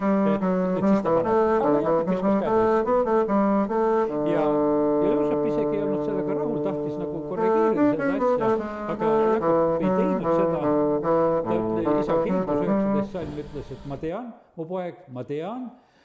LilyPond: \new Staff \with { instrumentName = "bassoon" } { \time 4/4 \tempo 4 = 147 g4 fis4 g8 e8 a4 | d8 e8 fis8 g8 a4 b8 a8 | g4 a4 d2~ | d1~ |
d2 a4 d'8 cis'8 | b8 a8 gis4 a4 e4 | fis4 e4 d4 e4 | a,4 d8 e8 fis8 d8 g4 | }